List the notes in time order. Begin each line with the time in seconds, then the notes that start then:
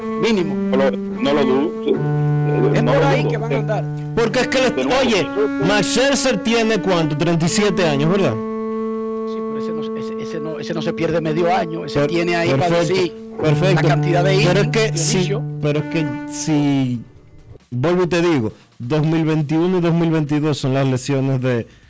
0.00 A3
0.37 G3
1.16 A3
1.96 D3
4.31 D4
5.11 C#4
6.68 D4
7.46 A3
13.41 D3
15.77 D4